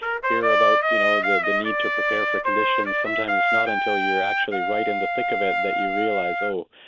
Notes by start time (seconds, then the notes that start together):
0.01 A#4
0.22 C5
0.41 D5
0.82 D#5
1.23 F5
1.43 D#5
1.64 D5
2.44 C5
2.85 D5
3.05 E5
3.27 F5
3.66 G5
4.51 F5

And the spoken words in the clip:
hear about you know the the need to prepare for conditions sometimes it's not until you're actually right in the thick of it that you realize oh